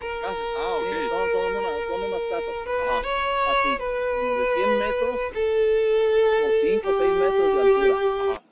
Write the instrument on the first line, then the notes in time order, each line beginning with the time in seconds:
violin
0.01 A#4
2.66 B4
3.03 C#5
3.79 B4
5.34 A4
6.83 G4